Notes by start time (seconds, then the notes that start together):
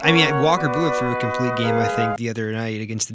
0.00 A#3 C#4 C#5 F#5
0.55 B3 F#4 B4 D5
1.10 D#5
1.62 A#3 G#4 F5
1.91 G#3